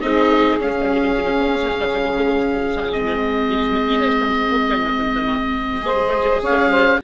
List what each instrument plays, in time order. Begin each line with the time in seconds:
0.00 bassoon C4, viola D#4, saxophone G#4, oboe D#5
0.58 bassoon C#4, viola C#4, oboe F5
1.80 bassoon C#3
2.92 bassoon G#3, viola C4, oboe D#5
5.81 viola G#4, saxophone C5
6.41 bassoon C#4, saxophone C#5, oboe F5
6.70 saxophone C5